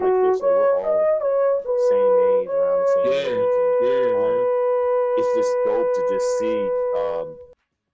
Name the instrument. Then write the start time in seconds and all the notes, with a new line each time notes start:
horn
0.00 F#4
0.40 C#5
0.83 D#5
1.20 C#5
1.64 B4
2.46 C#5
3.24 B4